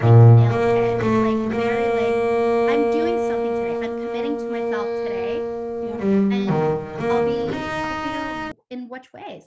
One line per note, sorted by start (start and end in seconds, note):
0.01 0.50 A#2
0.50 1.00 A#3
1.01 1.51 A3
1.52 5.99 A#3
5.99 6.49 G3
6.49 6.99 D#3
6.99 7.49 A#3
7.52 8.52 D#4